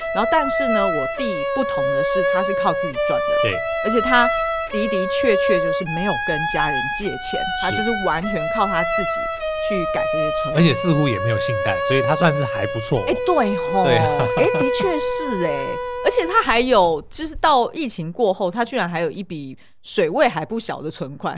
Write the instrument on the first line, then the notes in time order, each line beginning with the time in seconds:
violin
0.00 E5
1.17 C#5
2.95 D5
3.51 E5
4.71 C#5
5.85 G#5
7.04 F#5
8.23 E5
9.39 D#5
10.57 C#5
12.95 B4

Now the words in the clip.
然后但是呢，我弟不同的是，他是靠自己赚的。对，而且他的的确确就是没有跟家人借钱，他就是完全靠他自己。去改这些车，而且似乎也没有信贷，所以他算是还不错、哦。哎、欸，对吼，哎、啊欸，的确是哎， 而且他还有，就是到疫情过后，他居然还有一笔水位还不小的存款。